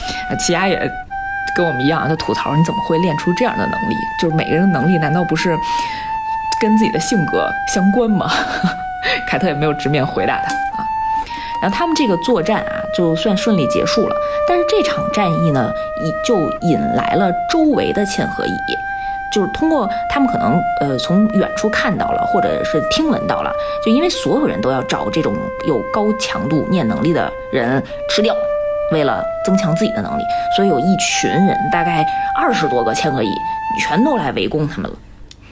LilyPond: \new Staff \with { instrumentName = "flute" } { \time 4/4 \tempo 4 = 56 fis''4 g''4 ais''4 a''4 | g''4 ais''8 a''4 g''4 fis''8~ | fis''4. g''8 a''8 ais''4 dis''8~ | dis''8 d''2 dis''4 f''8~ |
f''8 g''2 f''4 dis''8~ | dis''8 f''8 dis''8 d''4 c''4.~ | c''2 d''4 e''4 | f''4 g''2 a''4 | }